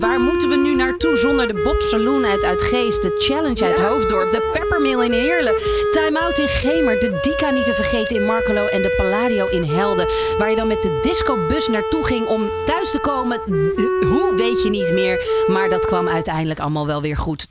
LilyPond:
\new Staff \with { instrumentName = "clarinet" } { \time 4/4 \tempo 4 = 118 f'2 ais'4 gis'4~ | gis'2. a'4~ | a'4 gis'8. a'16 b'8. a'16 gis'4 | cis''4 b'4 cis''2 |
b'2. a'4~ | a'1~ | a'2~ a'8 g'8 fis'4~ | fis'4 b'4 a'2 | }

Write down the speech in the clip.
waar moeten we nu naartoe zonder de Bob Saloon uit Uitgeest, de Challenge uit Hoofddorp, de Peppermill in Heerlen, Time Out in Gemer, de Dika niet te vergeten in Markelo en de Palladio in Helden. Waar je dan met de discobus naartoe ging om thuis te komen. Hoe weet je niet meer. Maar dat kwam uiteindelijk allemaal wel weer goed